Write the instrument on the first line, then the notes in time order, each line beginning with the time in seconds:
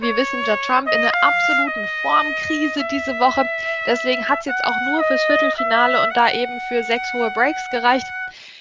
trumpet
0.01 C#5
0.85 D#5
1.12 F5
1.66 D#5
2.79 E5
4.47 F#5
4.98 D#5
5.57 E5
6.10 F#5